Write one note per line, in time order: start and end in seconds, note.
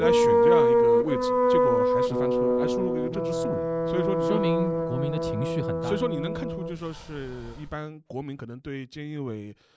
0.00 1.03 A#3
1.06 2.08 B3
2.08 3.10 B2
3.10 6.72 E3